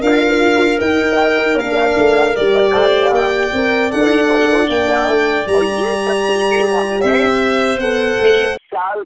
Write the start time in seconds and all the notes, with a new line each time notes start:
0.00 D4 F4 A#4 F5
0.78 D#4 G5
1.56 A#3 D4 F5
1.96 A3
2.34 G3 G4 D5
2.71 A3 C5
3.11 A#3 D5 G5
3.53 C4 A#4
3.90 D4 A4 F#5
4.68 A#3 D4 G5
5.07 A3
5.46 G3 G4 A#5
7.01 C4 C5 E5
7.77 B3 A4 F#5
8.20 A3